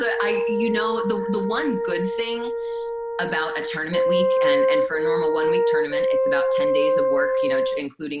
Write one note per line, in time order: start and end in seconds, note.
0.00 3.90 A#4
3.90 4.89 C5
4.90 5.89 A#4
5.90 7.86 C5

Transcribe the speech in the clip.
a i you know the the one good thing about a tournament week and and for a normal one week tournament it's about 10 days of work you know including